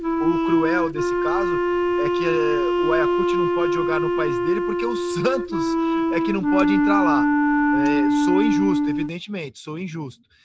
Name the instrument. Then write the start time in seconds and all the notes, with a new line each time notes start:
clarinet
0.00 E4
0.93 F4
5.48 E4
6.39 D4